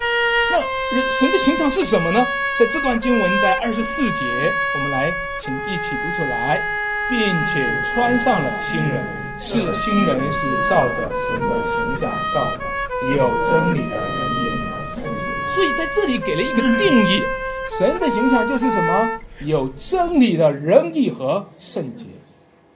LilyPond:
\new Staff \with { instrumentName = "oboe" } { \time 4/4 \tempo 4 = 100 ais'4 c''2 cis''4~ | cis''4 c''4 cis''2~ | cis''4 gis'2.~ | gis'1 |
dis''4 cis''4. b'8 ais'4 | dis''4 cis''8 b'8 ais'4 dis''4~ | dis''4 cis''2 c''4~ | c''4. a'8 ais'4 a'4 | }